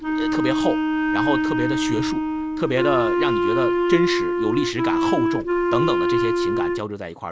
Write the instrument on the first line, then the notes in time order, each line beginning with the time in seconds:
clarinet
0.00 D#4
2.74 F4
4.74 E4
5.44 F4